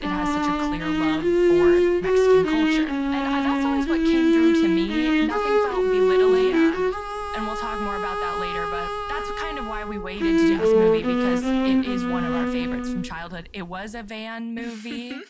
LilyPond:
\new Staff \with { instrumentName = "viola" } { \time 4/4 \tempo 4 = 147 d'2 dis'4 f'4~ | f'4 fis'4 dis'4 cis'4~ | cis'4. e'2~ e'8 | dis'4 gis'4 fis'2 |
e'8 fis'8 gis'2.~ | gis'1~ | gis'4 e'4 a4 b4 | c'4 b2. | }